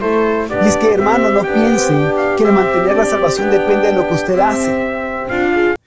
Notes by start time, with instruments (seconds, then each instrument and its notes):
0.00 double bass A3, horn E4, viola A4, trumpet C5
0.48 double bass B3, horn D4, viola G4, trumpet D5
0.97 horn C4, double bass C4, trumpet E5
1.42 double bass B3, horn D4, trumpet G5
1.71 horn C4
1.93 horn D4
2.16 trumpet F5
2.41 double bass C4, horn C4, trumpet E5
2.88 horn D4, trumpet D5
3.14 horn C4
3.36 double bass B3, horn D4, trumpet G5
4.31 double bass C4, horn C4, trumpet E5
5.28 double bass D4, viola F4, trumpet F5
5.52 horn G#4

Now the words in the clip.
Y es que, hermano, no piense que el mantener la salvación depende de lo que usted hace.